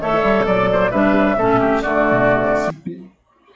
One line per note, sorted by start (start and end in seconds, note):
0.00 0.22 A3
0.00 0.91 A4
0.00 0.45 C#5
0.00 0.45 E5
0.22 0.45 G3
0.45 0.91 F#3
0.45 0.68 D5
0.45 0.91 D5
0.72 0.90 C5
0.90 1.37 G3
0.90 1.37 D4
0.90 1.35 B4
0.90 1.81 E5
1.37 1.82 A3
1.37 1.84 C#4
1.37 1.59 A4
1.59 1.82 G4
1.81 2.70 D3
1.81 2.70 A3
1.81 2.70 F#4
1.81 2.70 D5